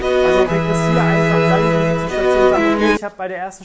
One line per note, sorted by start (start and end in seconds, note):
0.00 0.47 B3
0.00 0.46 F#4
0.00 2.97 B4
0.00 0.47 D#5
0.46 2.08 E3
0.46 2.07 G#4
0.46 2.09 E5
2.08 2.54 B3
2.08 2.56 F#4
2.08 2.52 D#5
2.52 2.97 G#3
2.52 2.77 E4
2.52 2.75 E5
2.77 2.97 D#4
2.77 2.97 G#5